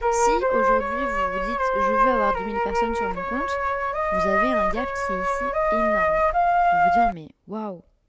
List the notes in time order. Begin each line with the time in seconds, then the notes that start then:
0.01 A#4
0.41 C5
0.79 C#5
1.58 C5
2.34 A#4
3.15 C#5
3.93 D#5
4.75 C#5
5.53 D#5
6.33 F5